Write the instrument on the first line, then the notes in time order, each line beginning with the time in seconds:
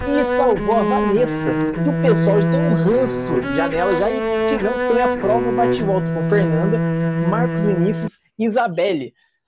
cello
0.00 B3
0.58 G#3
1.16 D#3
1.76 E3
2.89 B2
3.42 C#4
3.74 B3
4.02 A3
4.61 B3
5.20 B2
5.78 E3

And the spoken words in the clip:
E salvou a Vanessa, que o pessoal já tem um ranço janela já, e tivemos também a prova bate-volta com Fernanda, Marcos Vinícius e Isabelle.